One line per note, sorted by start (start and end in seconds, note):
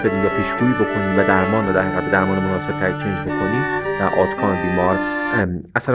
0.00 0.27 A3
0.00 0.58 C#4
0.00 3.28 A4
0.00 0.59 E5
0.30 0.57 G3
0.58 0.85 F#3
0.58 1.38 D4
0.58 0.86 D5
0.85 1.11 G3
0.85 1.62 E5
1.11 1.63 A3
1.38 1.65 C#4
1.62 3.24 D3
1.62 3.27 D4
1.62 2.97 F#5
2.99 3.26 G5
3.24 3.78 D4
3.24 3.81 F#4
3.24 4.35 D5
3.24 3.82 A5
3.81 4.36 G3
3.81 4.89 G4
3.81 4.37 A#5
4.35 4.90 C4
4.35 4.90 D#5
4.35 5.42 A5
4.89 5.42 D4
4.89 5.42 F4
4.89 5.42 D5